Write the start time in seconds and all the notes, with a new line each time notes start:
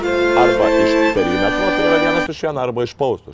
0.00 A3 F4 C5 F5
0.59 E4 A5
1.13 B3 D4 D5 G5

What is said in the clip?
arba iš perimetro, tai yra vienas prieš vieną, arba iš pausto.